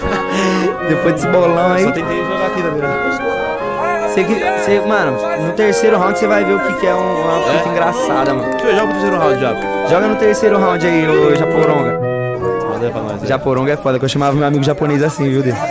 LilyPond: <<
  \new Staff \with { instrumentName = "trumpet" } { \time 4/4 \tempo 4 = 150 cis''2 dis''4 f''8 fis''16 gis''16 | fis''8 f''8 dis''2 f''4 | g''4 gis''2.~ | gis''2 g''4 f''4~ |
f''4 ais''2.~ | ais''4 a''2 g''4~ | g''2 fis''2 | e''2 dis''4 cis''4 | }
  \new Staff \with { instrumentName = "horn" } { \time 4/4 ais'2 c''4 cis''4~ | cis''4 gis'2. | cis''2 c''8 ais'8 c''4~ | c''2 cis''4 c''4 |
ais'8 c''8 d''2. | dis''2 d''8 c''4 a'8 | b'4 c''2 b'8 a'8 | gis'2 fis'4. e'8 | }
  \new Staff \with { instrumentName = "trombone" } { \time 4/4 cis'4 fis'2 gis'8 f'8 | cis'4 c'2 cis'4~ | cis'8 dis'8 f'4 dis'8 cis'8 dis'4~ | dis'2 ais'4 gis'8 g'8 |
f'1 | g'2 fis'4 g'4 | d'4 e'2 dis'4 | b2. ais4 | }
  \new Staff \with { instrumentName = "tuba" } { \time 4/4 fis2 f8 dis8 cis4 | fis4 gis2 cis'8 c'8 | ais4 gis2.~ | gis2 ais4 f'8 dis'8 |
d'8 c'8 ais2. | dis'8 d'8 c'8 a8 d'4 g4~ | g4 c'8 b8 a4 b4 | e2 b,4 fis4 | }
>>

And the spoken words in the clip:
Depois desse bolão aí. Só tentei jogar aqui, tá ligado? Você que, você, mano, no terceiro round você vai ver o que, que é um- uma fita engraçada, mano. Deixa eu jogar pro terceiro round já. Joga no terceiro round aí, ô Japoronga. Manda pra nós. aí. Japoronga é foda, que eu chamava meu amigo japonês assim, viu, dele?